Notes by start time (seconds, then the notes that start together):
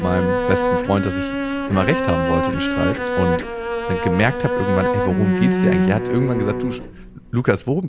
0.00 B3
0.85 C#4
1.74 C4
2.53 C#4
2.97 B3
3.42 A#3
4.28 B3
5.09 F#3
5.94 B2